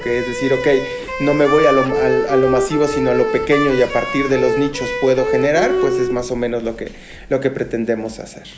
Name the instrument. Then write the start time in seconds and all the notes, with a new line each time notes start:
viola
0.00 B4
1.07 C5
1.45 D5
1.88 A4
2.28 G4
2.70 A4
3.51 D5
3.69 B4
3.89 C#5
4.31 A4
4.73 B4
5.15 A4
5.53 F#4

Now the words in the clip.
Que es decir, ok, no me voy a lo, a, lo, masivo, sino a lo pequeño y a partir de los nichos puedo generar, pues es más o menos lo que, lo que pretendemos hacer.